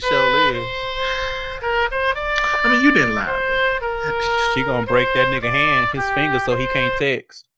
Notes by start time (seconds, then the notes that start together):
0.02 B4
0.53 C5
1.61 A#4
1.91 C5
2.14 D5
3.27 C5
3.81 A#4
4.86 C5
5.41 D5
5.95 G4
6.50 C5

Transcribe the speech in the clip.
sure is. I mean, you didn't lie, but. She gonna break that nigga hand, his finger, so he can't text.